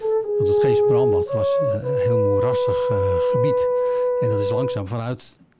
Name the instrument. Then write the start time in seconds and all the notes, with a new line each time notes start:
horn
0.00 A4
0.23 G#4
1.26 C#5
1.82 B4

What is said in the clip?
Want het Geesbrandbad was een heel moerassig gebied. En dat is langzaam vanuit